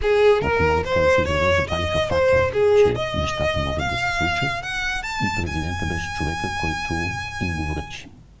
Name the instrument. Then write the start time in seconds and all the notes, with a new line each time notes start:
violin
0.02 G#4
0.41 A#4
0.84 C5
1.25 C#5
1.67 D#5
2.09 C5
2.53 G#4
2.95 D#5
3.78 F5
4.62 F#5
5.02 A5
5.46 G#5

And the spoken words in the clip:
ако мога така да се изразя, запалиха факел, че нещата могат да се случат и президента беше човека, който им го връчи.